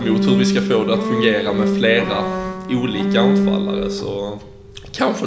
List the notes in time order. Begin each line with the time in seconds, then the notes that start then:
0.00 G3
0.97 A3
1.49 G3
2.02 F#3
2.99 G3